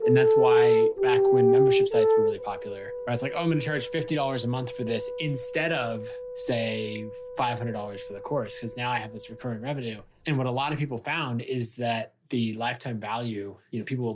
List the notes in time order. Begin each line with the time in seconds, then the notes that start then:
0.00 A4
0.97 G4
1.90 A4
2.37 B4